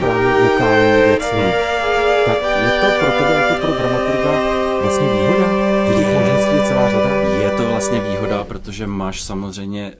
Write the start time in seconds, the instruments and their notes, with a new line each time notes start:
0.00 cello D#4, viola G4, violin A#4 G5
0.59 viola A4, violin C5
1.19 cello A#3, viola A#4, violin D5 F5
1.80 viola G#4
2.40 cello B3, viola G4, violin G5
2.99 violin F5
3.59 cello C4, violin D#5
4.20 violin C5
4.79 cello G3, violin D5
6.01 violin B4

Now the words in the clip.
správně, vokální věci. Hmm. Tak je to pro tebe jako pro dramaturga vlastně výhoda, že těch Je. možností je celá řada? Je to vlastně výhoda, protože máš samozřejmě